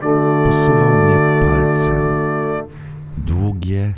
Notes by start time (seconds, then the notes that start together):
0.00 D3 A3 F#4 D5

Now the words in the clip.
Posuwał mnie palcem. Długie,